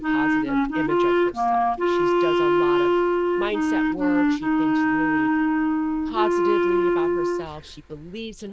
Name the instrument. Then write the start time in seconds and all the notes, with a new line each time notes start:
clarinet
0.00 D#4
0.44 C#4
0.69 D#4
0.87 F4
1.32 A#3
1.77 F4
3.50 D#4
3.95 D4
4.38 D#4
6.14 F4